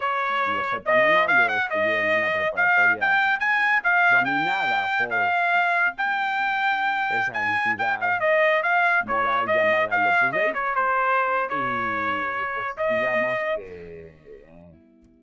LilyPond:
\new Staff \with { instrumentName = "trumpet" } { \time 4/4 \tempo 4 = 141 cis''2 dis''4 f''8 fis''8 | dis''2 f''4 g''4 | gis''4 f''4 g''2 | f''2 g''2~ |
g''4~ g''16 gis''4 g''8 f''8 dis''8.~ | dis''16 f''4 cis''4 dis''4 f''8.~ | f''16 dis''8 cis''8 c''4.~ c''16 cis''4~ | cis''2 dis''2 | }